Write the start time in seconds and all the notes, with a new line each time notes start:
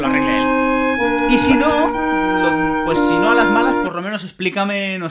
0.00 C4 D#4 C5 G#5
0.97 A#3 D4 A#4
1.92 D#4 G5
2.86 F4
2.93 D4 F5